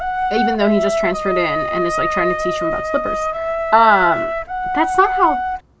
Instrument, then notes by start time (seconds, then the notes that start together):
flute
0.00 F#5
0.57 E5
1.12 D#5
3.33 E5
4.46 F#5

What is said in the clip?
even though he just transferred in and is like trying to teach him about slippers. Um, that's not how